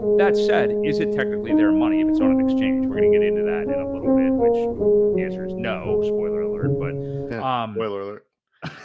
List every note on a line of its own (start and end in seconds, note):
0.00 1.46 G#3
1.48 2.19 D#4
2.19 2.92 C4
2.94 3.66 G#3
3.66 4.02 C#4
4.04 4.38 C4
4.38 4.75 A#3
4.79 5.12 G#3
5.12 5.85 F#3
5.85 6.58 G#3
6.62 7.33 C#3